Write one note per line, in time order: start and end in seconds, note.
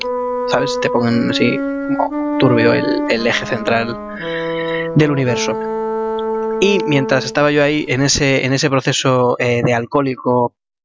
0.00 1.05 B3
1.07 2.09 C#4
2.09 3.14 D4
3.16 4.18 G#3
4.18 5.23 E3
5.24 7.34 A3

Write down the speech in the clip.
¿sabes? Te pongan así como turbio el, el eje central del universo. Y mientras estaba yo ahí en ese, en ese proceso eh, de alcohólico,